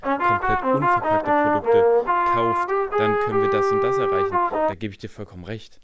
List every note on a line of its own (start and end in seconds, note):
0.03 0.19 C#4
0.19 0.40 F4
0.42 0.62 F#4
0.62 0.81 C4
0.81 1.01 F4
1.03 1.24 D#4
1.24 1.62 D4
1.62 2.03 A#3
2.07 2.67 F4
2.67 2.88 G4
2.91 3.31 G#4
3.31 4.31 G4
4.31 4.52 F4
4.53 4.73 D#4